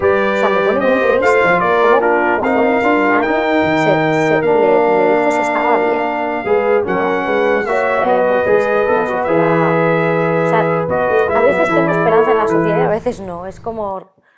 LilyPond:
<<
  \new Staff \with { instrumentName = "trumpet" } { \time 4/4 \tempo 4 = 149 d''2 dis''4 f''4 | d''4 ais'4 f''2 | g''2. f''4~ | f''1~ |
f''4 fis''2 e''4 | dis''2. e''4~ | e''2. dis''4 | e''4. d''8 cis''4 b'4 | }
  \new Staff \with { instrumentName = "horn" } { \time 4/4 b'2 c''2 | ais'4 f'4 ais'2~ | ais'1~ | ais'1 |
b'4 ais'4 b'4 cis''4 | b'1~ | b'1~ | b'4 a'8 gis'8 a'4. gis'8 | }
  \new Staff \with { instrumentName = "trombone" } { \time 4/4 g'2. f'4~ | f'4 d'4 dis'4 f'4 | dis'2. d'4~ | d'1 |
gis'4 cis'2 fis'4~ | fis'4 gis'4 a'8 fis'8 gis'4~ | gis'2. fis'4 | e'8 b8 e'2. | }
  \new Staff \with { instrumentName = "tuba" } { \time 4/4 g2 c'8 ais8 a8 f8 | ais2 c'4 d'4 | dis'4 dis2 ais4~ | ais1 |
gis4 fis4 gis4 ais4 | b4 gis4 b4 e4~ | e2. b8 a8 | gis8 fis8 e4 a4 e4 | }
>>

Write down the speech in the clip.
o sea, me pone muy triste, ¿cómo cojones nadie se, le, dijo si estaba bien? ¿No? Es eh, muy triste la sociedad. O sea, a veces tengo esperanza en la sociedad y a veces no. Es como